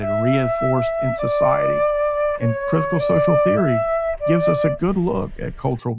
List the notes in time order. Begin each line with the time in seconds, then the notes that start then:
0.00 E5
1.18 D5
2.39 C#5
2.99 D5
3.56 E5
4.19 D5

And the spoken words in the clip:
and reinforced in society? And critical social theory gives us a good look at cultural